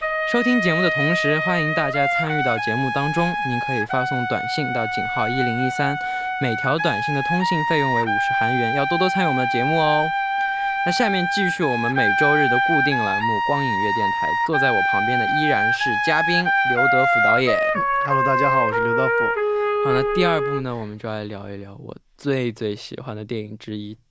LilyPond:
\new Staff \with { instrumentName = "trumpet" } { \time 4/4 \tempo 4 = 93 dis''2. f''8 fis''8 | gis''2 fis''2~ | fis''2~ fis''8 gis''4 ais''8~ | ais''8 g''2.~ g''8~ |
g''2 gis''8 g''4. | gis''8 ais''2 g''4.~ | g''8 gis''4 g''8 f''4 dis''8 cis''8 | c''4 ais'4 gis'2 | }